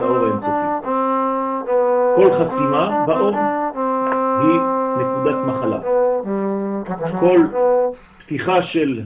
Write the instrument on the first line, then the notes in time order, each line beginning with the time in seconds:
trombone
0.00 C4
0.41 D4
0.84 C4
1.65 B3
2.49 C4
2.88 D4
3.11 C4
3.33 D4
3.74 C4
5.81 B3
6.23 G3
6.87 F#3
6.98 E3
7.09 F#3
7.51 B3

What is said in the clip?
האור האינסופי. כל חסימה באור היא נקודת מחלה. כל פתיחה של